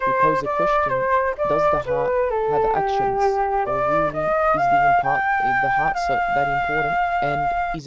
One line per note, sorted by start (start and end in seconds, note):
0.00 0.44 C5
0.44 0.89 D5
0.89 1.34 C5
1.37 1.83 D5
1.85 2.30 B4
2.30 2.74 A4
2.74 3.65 G4
3.65 4.11 D5
4.13 4.57 D#5
4.57 5.03 F5
5.03 5.94 G5
5.94 7.77 F5